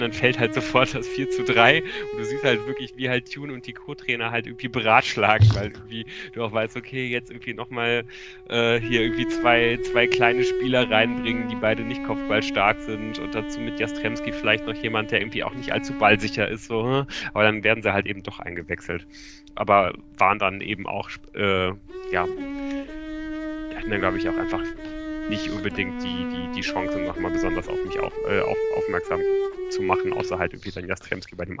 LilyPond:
\new Staff \with { instrumentName = "viola" } { \time 4/4 \tempo 4 = 63 dis'4 fis'4 gis'4 fis'4~ | fis'1~ | fis'4~ fis'16 e'4 fis'4 b8.~ | b16 cis'4 d'2~ d'8.~ |
d'16 cis'4 d'2~ d'8.~ | d'2. fis'8 cis'8 | dis'4 e'4 dis'4 b4 | d'8 e'8 fis'16 g'16 a'4 g'8 fis'4 | }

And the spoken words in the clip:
Dann fällt halt sofort das 4 zu 3 und du siehst halt wirklich, wie halt Tune und die Co-Trainer halt irgendwie beratschlagen, weil irgendwie du auch weißt, okay, jetzt irgendwie nochmal äh, hier irgendwie zwei, zwei kleine Spieler reinbringen, die beide nicht kopfballstark sind und dazu mit Jastremski vielleicht noch jemand, der irgendwie auch nicht allzu ballsicher ist, so, hm? aber dann werden sie halt eben doch eingewechselt. Aber waren dann eben auch, äh, ja, hatten dann, glaube ich, auch einfach nicht unbedingt die, die, die Chance, nochmal besonders auf mich auf, äh, auf, aufmerksam zu machen, außer halt irgendwie dann Jastremski bei dem